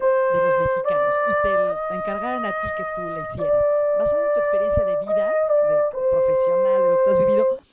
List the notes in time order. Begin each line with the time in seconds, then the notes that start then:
0.00 C5
0.84 D5
1.68 D#5
3.38 D5
5.07 D#5
5.49 D5
5.93 C5